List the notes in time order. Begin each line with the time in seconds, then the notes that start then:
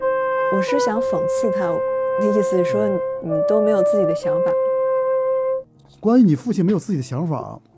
0.00 C5
0.66 B4
0.93 C5
3.28 D5
4.22 C5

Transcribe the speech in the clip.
我是想讽刺他，的意思是说你你都没有自己的想法。关于你父亲没有自己的想法，